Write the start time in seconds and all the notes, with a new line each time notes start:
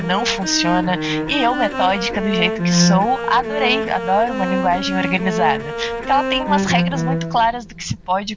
0.00 A#3
0.42 D#4
0.86 D#3
1.30 D#4
1.50 D4
1.71 C4
1.90 A#3
2.16 A3
2.58 F3
3.02 A#3
3.44 A3
3.87 A#3
4.27 C4
4.73 C#4
5.18 A3
5.60 A#3
6.04 C4
6.46 G3
6.68 F3
6.92 E3